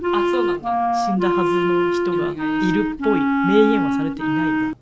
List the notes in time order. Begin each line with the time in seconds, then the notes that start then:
0.00 F4
0.60 A#3
1.17 F4
2.34 D#4
2.99 C#4
4.16 D#4